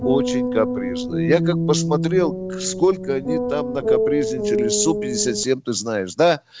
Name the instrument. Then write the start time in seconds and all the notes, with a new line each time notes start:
tuba
0.00 B3
1.09 E3
2.16 F#3
3.25 B3
3.83 A3
4.36 G#3